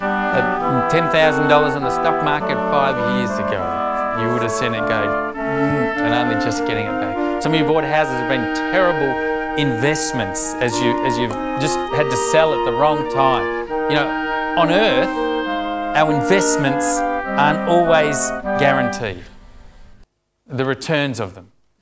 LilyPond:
<<
  \new Staff \with { instrumentName = "flute" } { \time 4/4 \tempo 4 = 101 g'2 a'4 g'4 | a'4 b'8 c''8 d''4 cis''4 | d''4 e''4 f''2~ | f''4 g''2.~ |
g''4. gis''8 ais''4 gis''4 | ais''2~ ais''8 gis''8 g''4~ | g''2 f''4. dis''8 | f''4 dis''2 d''4 | }
  \new Staff \with { instrumentName = "oboe" } { \time 4/4 d'4 e'4 fis'4 e'4 | d'2 e'2 | f'4 a'2 ais'4~ | ais'1~ |
ais'2. dis''4~ | dis''2 d''4 ais'4~ | ais'4 c''2 ais'4 | gis'8 g'4. fis'4 g'4 | }
  \new Staff \with { instrumentName = "clarinet" } { \time 4/4 b2 c'4 b4 | a4 g8 a8 b4 a4~ | a4 cis'4 d'4. dis'8 | f'8 d'8 dis'2.~ |
dis'2 f'4 dis'8 f'8 | g'4 f'8 dis'8 f'4 dis'4~ | dis'2. d'4~ | d'4 g4 a4 b4 | }
  \new Staff \with { instrumentName = "bassoon" } { \time 4/4 g8 fis8 e4 dis4 e4 | fis4 g4 gis4 a4 | d4 a4 d'8 c'8 ais8 c'8 | d'8 ais8 dis'2 dis4~ |
dis4 dis'4 d'4 c'4 | ais2. dis4 | dis'8 d'8 c'8 ais8 gis4 ais4 | b4 c'4 c4 g4 | }
>>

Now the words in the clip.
$10,000 on the stock market five years ago, you would have seen it go mm, and only just getting it back. Some of you bought houses have been terrible investments as, you, as you've just had to sell at the wrong time. You know, on earth, our investments aren't always guaranteed, the returns of them.